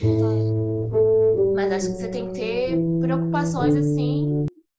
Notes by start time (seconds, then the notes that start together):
0.00 A2
0.92 A3
1.36 G3
1.80 F#3
2.67 E3
3.60 D3